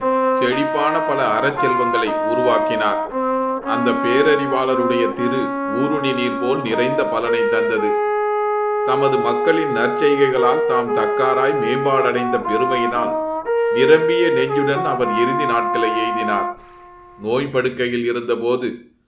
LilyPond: \new Staff \with { instrumentName = "trombone" } { \time 4/4 \tempo 4 = 116 c'4 dis'2 f'4 | dis'2 c'4 cis'4~ | cis'4 c'4 cis'2~ | cis'4 dis'4 ais'4 gis'4~ |
gis'1 | ais'4 gis'2~ gis'8 fis'8 | f'4 dis'4 ais'2 | gis'8 fis'8 f'2. | }